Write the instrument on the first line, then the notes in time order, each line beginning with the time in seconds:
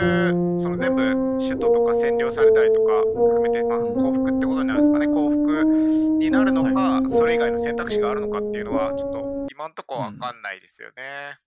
tuba
0.00 F3
0.78 C4
1.60 A#3
2.36 A3
3.15 A#3
3.94 C4
4.74 D4
5.52 D#4
6.31 C4
7.11 A#3
7.88 G#3
8.71 C#4